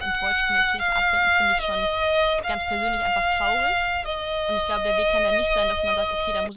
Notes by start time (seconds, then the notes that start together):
0.00 F#5
0.79 F5
1.59 D#5
2.43 F5
4.05 D#5